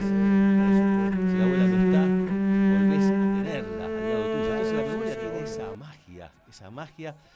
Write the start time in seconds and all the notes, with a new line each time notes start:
0.00 G3
1.11 F#3
2.29 G3
3.45 A3